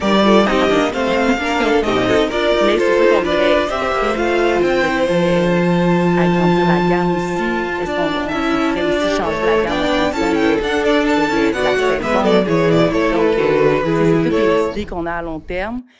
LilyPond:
<<
  \new Staff \with { instrumentName = "violin" } { \time 4/4 \tempo 4 = 130 d''4 dis''4 f''2 | dis''4 d''4 c''4 d''4 | e''4 f''4 g''4 a''4~ | a''1~ |
a''1~ | a''4 g''4 a''8 g''8 fis''8 d''8 | a''4 fis''4 e''8 d''8 cis''8 d''8 | cis''8 b'2~ b'8 cis''4 | }
  \new Staff \with { instrumentName = "violin" } { \time 4/4 ais'8 a'8 g'4 c''4 ais'8 a'8 | g'8 a'8 ais'4 a'4 b'4 | c''1~ | c''1~ |
c''4 d''4 e''4 d''4 | cis''4 d''4 a'2~ | a'4 d''8 cis''8 b'8 a'8 gis'4 | a'2 gis'4 a'4 | }
  \new Staff \with { instrumentName = "viola" } { \time 4/4 g'8 f'8 dis'8 d'8 c'4 d'4 | dis'4 f'2. | g'4 f'4. e'8 f'4~ | f'1~ |
f'2 e'4 f'8 g'8 | a'4 d'4 e'4 d'4~ | d'8 e'8 fis'4 b4 e'4~ | e'4 fis'4 e'2 | }
  \new Staff \with { instrumentName = "cello" } { \time 4/4 g4 c'8 ais8 a4 ais4 | c'4 d'8 dis'8 f'8 dis'8 d'4 | c'8 ais8 a4 c'4 f4~ | f1 |
f'4 d'4 cis'4 d'4 | a4 b4 cis'4 d'4~ | d'8 cis'8 b8 a8 gis8 fis8 e4 | a4 d4 e4 a4 | }
>>